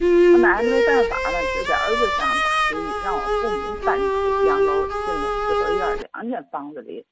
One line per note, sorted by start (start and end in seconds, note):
0.00 0.55 F4
0.58 1.11 A#4
1.11 1.65 C5
1.65 2.19 D5
2.20 2.72 D#5
2.72 3.81 G#4
3.82 4.90 G4
4.90 5.99 G#4